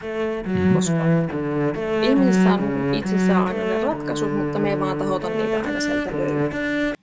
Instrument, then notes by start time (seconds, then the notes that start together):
cello
0.01 A3
0.44 F#3
0.85 E3
1.31 D3
1.74 A3
2.16 F#3
2.58 C#3
3.03 F#3
3.48 A3
3.92 D3
5.20 A3
5.64 D4
6.11 D3
6.51 D4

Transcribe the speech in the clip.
Mm-hmm. Koska ihmisessä on itsessään aina ne ratkaisut, mutta me ei vaan tahota niitä aina sieltä löytää.